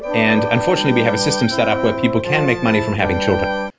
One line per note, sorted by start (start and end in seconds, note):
0.00 0.76 B3
0.00 1.48 D4
0.00 0.74 D5
0.00 2.23 G5
0.74 1.47 G3
0.74 1.48 B4
1.47 2.21 C4
1.47 2.22 E4
1.47 2.96 C5
2.22 2.98 F3
2.22 2.59 F4
2.22 2.98 A5
2.60 2.97 E4
2.96 3.70 G3
2.96 3.70 D4
2.96 3.70 B4
2.96 3.70 G5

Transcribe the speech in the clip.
And unfortunately, we have a system set up where people can make money from having children.